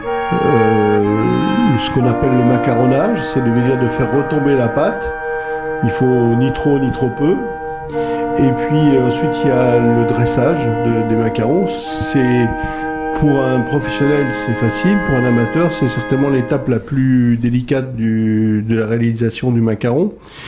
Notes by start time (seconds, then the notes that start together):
0.00 A#3 A#4 C#5 G5
1.02 C4 D#4 C5 G#5
1.98 D4 F4 A#4 F5
2.98 D#4 G5
4.97 D#3
7.88 A#3 D4 F5
11.81 D#4 G5
12.81 D#3
13.77 G#3 G#4 C5